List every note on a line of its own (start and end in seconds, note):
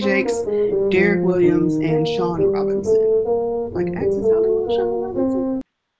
0.01 0.25 C4
0.25 0.45 A#3
0.45 0.68 G#3
0.70 0.94 G3
0.94 1.41 F3
1.42 1.87 D#3
1.87 2.34 A#3
2.37 2.84 G3
2.85 3.25 A3
3.25 3.71 A#3
3.74 3.97 F3
4.00 4.21 G3
4.21 4.66 A3
4.66 5.13 A#3
5.15 5.61 C4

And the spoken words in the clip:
Jakes, Derek Williams, and Shaun Robinson. Like Access Hollywood, Shaun Robinson.